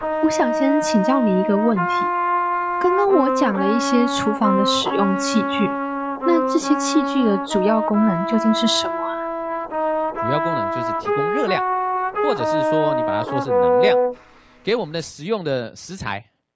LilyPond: \new Staff \with { instrumentName = "trombone" } { \time 4/4 \tempo 4 = 136 dis'1 | f'2. c'4 | cis'2 c'4 cis'4~ | cis'2 c'4 cis'4~ |
cis'4 dis'4 e'2~ | e'2 dis'4 e'4~ | e'4 gis'4 fis'4. gis'8 | dis'2 cis'8 b4. | }